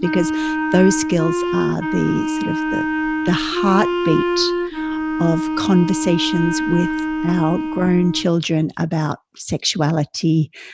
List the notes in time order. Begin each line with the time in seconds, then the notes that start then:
0.00 D#4
1.15 F4
1.78 D#4
3.51 F4
4.71 D#4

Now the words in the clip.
because those skills are the sort of the, the heartbeat of conversations with our grown children about sexuality,